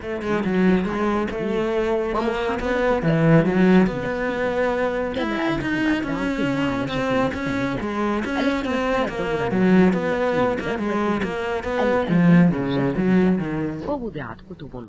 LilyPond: \new Staff \with { instrumentName = "cello" } { \time 4/4 \tempo 4 = 139 a8 gis8 fis4 gis4 a4~ | a4 ais4 b4 e4 | fis4 b2. | e'4 dis'4 cis'2 |
c'4 cis'4 gis4 cis'4 | c'4 ais4 fis4 b4~ | b8 ais8 gis4 ais4 b4 | f4 cis4 fis4 dis4 | }